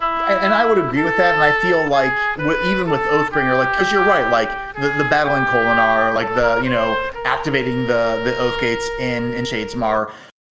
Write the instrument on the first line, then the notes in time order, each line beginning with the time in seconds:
oboe
0.00 E4
0.95 A4
1.92 G#4
2.37 B4
2.86 A4
3.31 G4
4.74 G#4
5.24 G4
6.19 A4
6.41 A#4
6.64 C5
7.14 A#4